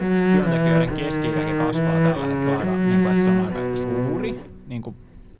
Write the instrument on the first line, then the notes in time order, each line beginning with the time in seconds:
cello
0.00 F#3
0.43 E3
0.89 D#3
1.73 E3
2.15 C#3
2.62 F#3
3.49 B2